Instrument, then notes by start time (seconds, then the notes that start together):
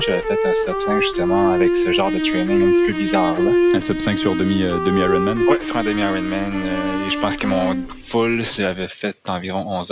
viola
0.00 A#4
0.23 A4
0.68 G4
1.13 F4
2.02 D#4
2.46 F4
2.90 D#4
3.36 F4
3.79 D#4
4.69 G4
5.36 F4
5.60 D#4
6.52 D4
7.39 C4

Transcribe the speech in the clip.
J'avais fait un sub 5 justement avec ce genre de training un petit peu bizarre là. Un sub 5 sur demi euh, demi Ironman? Ouais, sur un demi Ironman et je pense que mon full j'avais fait environ 11